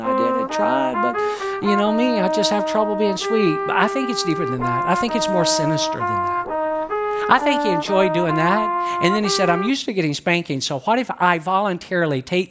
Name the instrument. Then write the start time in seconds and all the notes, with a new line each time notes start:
trombone
0.03 C4
0.49 D#4
0.93 F4
1.14 G#4
1.39 G4
1.65 F4
1.85 D#4
3.20 G4
4.60 F4
5.08 D#4
5.99 F4
6.48 D#4
6.89 G#4
7.39 D4
7.86 D#4
8.28 F4
9.23 G4